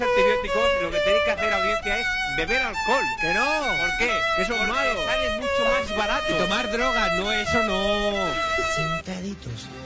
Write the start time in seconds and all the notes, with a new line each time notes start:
0.00 B4
0.46 C#5
0.91 D5
1.37 E5
1.81 F#5
2.46 G5
2.73 A5
3.17 G#5
3.61 F#5
4.07 E5
4.50 F#5
4.74 E5
4.95 D#5
5.41 C#5
5.87 D#5
6.78 E5
7.24 F#5
7.45 E5
7.68 D#5
8.14 E5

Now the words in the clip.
antibióticos, lo que tenéis que hacer, audiencia, es beber alcohol. ¡Que no! ¿Por qué? Que eso es Porque malo. sale mucho más barato. Y tomar drogas, no, eso no. Sentaditos,